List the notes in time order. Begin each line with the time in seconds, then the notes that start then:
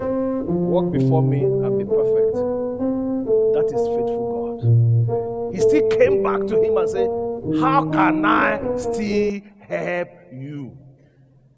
0.00 C4
0.47 F3
0.92 C3
1.38 G3
1.88 A3
2.33 B3
2.79 C4
3.26 A3
3.72 A#3
4.62 A#2
5.08 A#3
5.58 A3
6.04 G3
6.50 A3
6.95 A#3
7.44 D#3
7.89 D#4
8.38 C#4
8.62 B3
8.83 A#3
9.08 G#3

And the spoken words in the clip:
Walk before me and be perfect. That is faithful God. He still came back to him and said, How can I still help you?